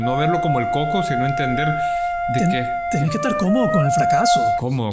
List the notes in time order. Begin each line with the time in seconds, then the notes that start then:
0.00 F5
3.06 D5
3.45 D#5
3.83 F5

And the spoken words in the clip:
no verlo como el coco, sino entender de que tenés que estar cómodo con el fracaso. Cómodo.